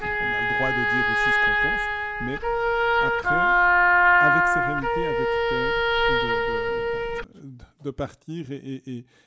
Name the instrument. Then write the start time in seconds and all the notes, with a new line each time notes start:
oboe
0.00 G#4
2.42 A#4
3.23 F4
4.82 A#4